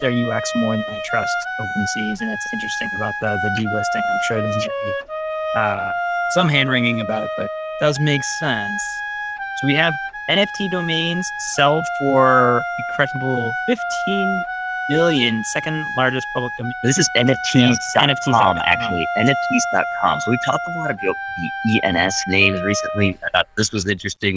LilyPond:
\new Staff \with { instrumentName = "clarinet" } { \time 4/4 \tempo 4 = 83 dis''4. f''8 fis''4 gis''4~ | gis''8 fis''8 f''4 dis''8 cis''8 dis''4 | f''4 dis''2 gis''4~ | gis''4 g''4 gis''2 |
f''2 fis''4 f''4 | fis''4 gis''2 fis''4~ | fis''4 f''2.~ | f''4 g''2 dis''4 | }